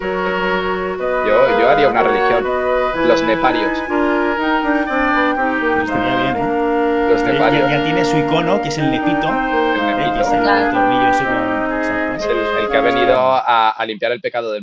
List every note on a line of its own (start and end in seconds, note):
0.00 0.98 F#3
0.00 1.45 F#4
0.00 0.98 A#4
0.00 0.98 C#5
0.98 1.45 B3
0.98 1.95 B4
0.98 1.45 D#5
1.45 1.69 A#3
1.45 1.94 G#4
1.45 1.91 F5
1.71 1.95 G#3
1.91 2.42 A#3
1.91 2.92 F#4
1.91 2.43 C#5
1.91 2.40 F#5
2.42 2.91 B3
2.42 3.90 B4
2.42 2.93 D#5
2.93 3.42 E3
2.93 3.86 E4
2.93 4.40 G#5
3.42 3.88 D#4
3.86 4.37 D4
3.86 4.34 F4
3.86 4.86 A#4
4.37 4.61 D#4
4.37 4.88 D#4
4.37 5.87 G5
4.63 4.87 D4
4.86 5.13 C4
4.86 5.37 D4
4.86 5.35 D5
5.13 5.35 B3
5.35 5.60 C4
5.35 6.35 D#4
5.35 5.84 G4
5.60 5.84 A#3
5.86 6.32 G#3
5.86 6.36 C5
5.86 8.78 F5
6.32 8.76 A#3
6.32 8.76 D4
6.32 9.26 A#4
8.76 10.22 D#4
8.76 9.00 D#4
8.76 9.76 G5
9.00 9.24 D4
9.26 9.51 C4
9.26 10.24 C5
9.51 9.75 A#3
9.75 10.23 G#3
9.75 10.73 F5
10.24 10.71 A#3
10.24 11.23 D4
10.24 10.48 A#4
10.49 10.73 G#4
10.71 11.20 B3
10.71 11.69 G4
10.71 11.22 G5
11.21 12.18 C4
11.21 12.19 D#4
11.21 12.68 D#5
11.69 12.18 G#4
12.18 12.67 G#3
12.18 13.16 G#4
12.18 12.69 C5
12.67 13.16 C#4
12.67 13.16 C#5
12.67 13.16 F5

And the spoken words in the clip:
del mundo. Yo, yo haría una religión. Los neparios. Pues estaría bien, ¿eh? Los Estaría- ya, neparios. ya tiene su icono, que es el nepito, el ¿eh? que nepito. es el, tornillo ese con... Exacto. Es el, O sea, el que ha esto- venido a, a limpiar el pecado del